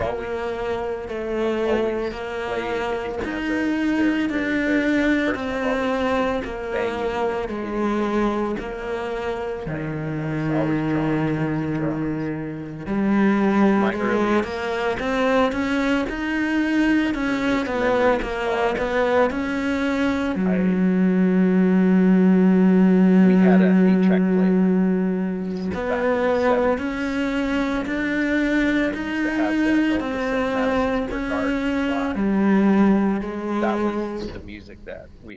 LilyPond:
\new Staff \with { instrumentName = "cello" } { \time 4/4 \tempo 4 = 56 ais4 a4 ais4 dis'4 | d'4 c'4 ais4 gis4 | ais4 dis2. | g4 gis8 ais8 c'8 cis'8 dis'4 |
cis'8 b8 ais8 b8 cis'4 fis4~ | fis1 | b4 cis'4 d'4 dis'4 | c'4 cis'4 g4 gis4 | }